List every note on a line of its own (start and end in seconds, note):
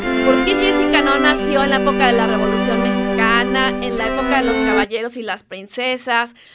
0.00 0.43 A3
0.00 0.46 C4
0.00 0.47 F4
0.00 0.90 F5
0.43 0.88 B3
0.43 1.14 D4
0.43 4.42 G4
0.92 1.37 C4
0.92 1.37 E5
1.15 1.37 C4
1.37 3.96 G3
1.37 3.97 B3
1.37 3.96 D5
3.96 4.19 C4
3.96 4.84 C4
3.96 4.42 E5
4.19 4.37 B3
4.37 4.82 A3
4.37 4.84 F#5
4.45 4.84 A4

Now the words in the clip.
¿Por qué Jessica no nació en la época de la Revolución Mexicana, en la época de los caballeros y las princesas?